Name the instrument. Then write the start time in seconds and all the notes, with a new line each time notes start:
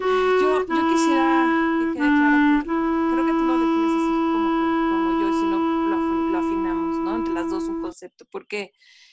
clarinet
0.00 F#4
0.67 E4
1.96 D4
2.65 E4